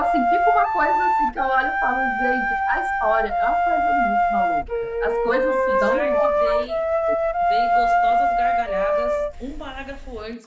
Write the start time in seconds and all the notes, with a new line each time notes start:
0.00 F5
0.64 A5
1.35 G5
3.29 F5
4.68 A#4
5.31 C5
5.97 D5
6.68 E5
7.32 F5
8.65 D5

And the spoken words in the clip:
assim, fica uma coisa assim que eu olho e falo, gente, a história é uma coisa muito maluca. As coisas se dão. que dei, dei gostosas gargalhadas um parágrafo antes,